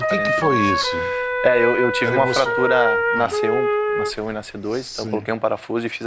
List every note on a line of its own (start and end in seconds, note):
0.00 0.41 D#5
0.41 0.82 C#5
0.83 2.44 B4
2.44 3.26 A#4
3.31 4.14 G#4